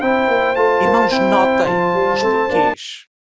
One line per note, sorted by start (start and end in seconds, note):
0.00 0.27 C4
0.00 0.56 E4
0.00 2.74 C5
0.00 0.55 G5
0.27 0.55 A#3
0.55 0.83 A3
0.55 1.11 F4
0.55 1.10 A5
0.84 1.10 A#3
1.10 1.65 C4
1.10 1.64 E4
1.10 1.65 G5
1.64 1.93 F3
1.64 2.19 F4
1.64 2.74 A5
1.93 2.20 G3
2.20 2.48 A3
2.20 2.48 C4
2.48 2.74 A#3
2.48 2.74 D4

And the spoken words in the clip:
Irmãos, notem os porquês